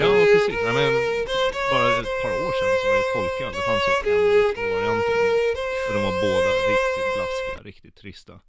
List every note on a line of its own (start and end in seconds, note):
0.00 0.50 G#4
0.50 1.25 A#4
1.26 1.51 C5
1.52 2.03 C#5
2.03 3.52 C5
3.52 4.03 C#5
4.04 4.54 G#4
4.55 5.54 A#4
5.54 7.56 C5